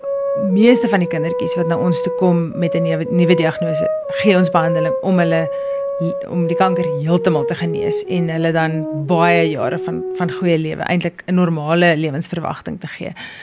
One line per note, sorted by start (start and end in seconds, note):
0.00 0.49 C#5
0.49 0.97 A#4
0.97 2.48 B4
2.50 3.01 C#5
3.02 3.52 B4
3.52 4.02 D#5
4.02 4.52 C#5
4.52 5.01 C5
5.01 6.28 C#5
6.28 7.03 B4
7.06 7.57 A#4
7.57 8.04 G#4
8.04 8.29 F#4
8.30 8.55 E4
8.58 9.06 D#4
9.06 9.55 G#4
9.55 10.56 F#4